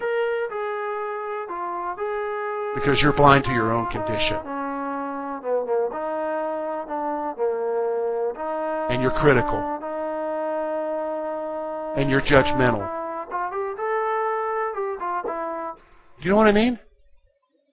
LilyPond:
\new Staff \with { instrumentName = "trombone" } { \time 4/4 \tempo 4 = 122 ais'4 gis'2 f'4 | gis'2. f'4 | dis'4 cis'2 b8 ais8 | dis'2 d'4 ais4~ |
ais4 dis'2 d'4 | dis'1~ | dis'4 d'4 e'4 f'8 g'8 | a'2 g'8 f'8 e'4 | }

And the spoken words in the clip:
Because you're blind to your own condition. And you're critical and you're judgmental. Do you know what I mean?